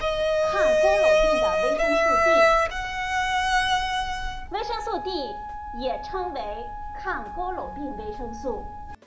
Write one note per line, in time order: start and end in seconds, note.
0.00 1.78 D#5
1.78 2.68 E5
2.70 4.47 F#5
4.47 8.95 G#5